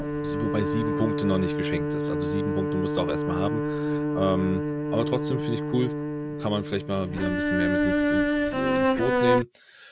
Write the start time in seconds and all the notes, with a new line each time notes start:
0.00 D3
7.20 D4
8.52 C4
8.98 B3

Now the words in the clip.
wobei sieben Punkte noch nicht geschenkt ist. Also sieben Punkte musst du auch erstmal haben. Ähm, aber trotzdem finde ich cool, kann man vielleicht mal wieder ein bisschen mehr mit ins, ins, äh, ins Boot nehmen.